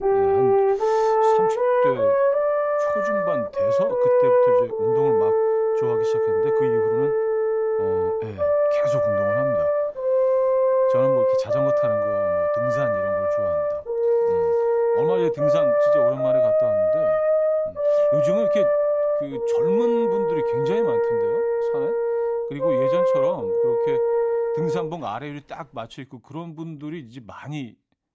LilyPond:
\new Staff \with { instrumentName = "horn" } { \time 4/4 \tempo 4 = 77 g'4 a'4 b'8 cis''8 d''4~ | d''8 cis''8 b'4 a'2~ | a'2~ a'8. d''4~ d''16~ | d''8. c''2 d''4~ d''16~ |
d''4.~ d''16 ais'2 d''16~ | d''8. dis''2 d''4~ d''16~ | d''8. ais'2.~ ais'16~ | ais'4 c''4 ais'2 | }